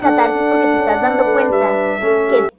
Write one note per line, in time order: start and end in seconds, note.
0.00 2.00 D4
0.00 0.76 D4
0.00 1.00 A4
0.00 1.51 F#5
0.77 1.00 C#4
1.00 1.24 B3
1.00 1.99 B4
1.24 1.49 A3
1.49 1.99 G3
1.49 2.49 E5
1.99 2.49 A3
1.99 2.49 C#4
1.99 2.24 A4
2.26 2.49 G4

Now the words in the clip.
catarsis porque te estás dando cuenta que